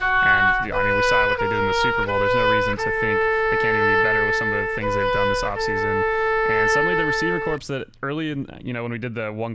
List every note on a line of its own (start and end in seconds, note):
0.00 0.66 F#4
0.72 1.38 B4
1.38 2.07 A#4
2.07 2.76 B4
2.77 4.81 A4
4.81 5.50 B4
5.55 7.58 A4